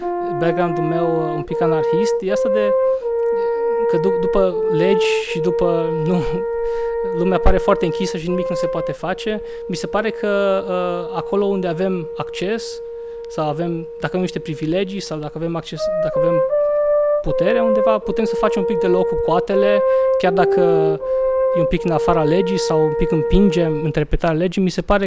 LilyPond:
\new Staff \with { instrumentName = "horn" } { \time 4/4 \tempo 4 = 80 f'2 ais'4 c''4 | ais'2 a'4 ais'4~ | ais'2. c''4 | ais'1~ |
ais'1~ | ais'4 dis''8 c''8 d''4 c''4 | ais'2 c''4 g'4 | c''4 ais'2. | }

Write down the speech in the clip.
background-ul meu uh, un pic anarhist, e asta de că d- după legi și după nu, lumea pare foarte închisă și nimic nu se poate face. Mi se pare că uh, acolo unde avem acces sau avem, dacă avem niște privilegii sau dacă avem acces, dacă avem putere undeva, putem să facem un pic de loc cu coatele, chiar dacă e un pic în afara legii sau un pic împingem interpretarea legii, mi se pare